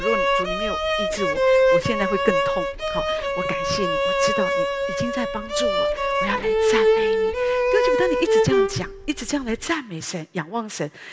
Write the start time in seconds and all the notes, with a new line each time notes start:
0.00 C#5
0.44 D#5
1.17 C#5
1.35 C5
1.82 C#5
2.79 D#5
3.21 C#5
5.48 D5
5.96 C#5
6.29 B4
6.42 A4
7.33 B4
8.24 A4
8.48 G4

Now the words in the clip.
如果你主你没有医治我，我现在会更痛。好，我感谢你，我知道你已经在帮助我。我要来赞美你。弟兄姐妹，当你一直这样讲，一直这样来赞美神、仰望神，